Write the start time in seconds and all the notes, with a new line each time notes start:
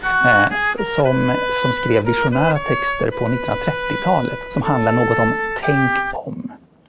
0.02 F#4
0.50 G#4
0.77 A#4
1.03 B4
2.04 A#4
2.31 B4
2.54 C#5
3.10 B4
4.63 A4
5.61 G4